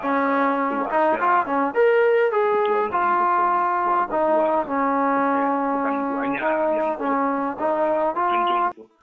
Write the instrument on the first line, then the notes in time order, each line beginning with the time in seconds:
trombone
0.02 C#4
0.90 D#4
1.19 F4
1.46 C#4
1.74 A#4
2.31 G#4
2.92 F4
4.11 D#4
4.66 C#4
6.40 D#4
6.98 C#4
7.59 D#4
8.15 F4